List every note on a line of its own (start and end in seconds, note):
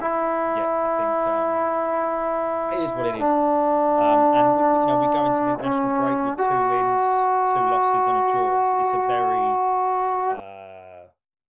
0.00 3.19 E4
3.19 5.59 D4
5.59 6.37 C#4
6.37 10.37 F#4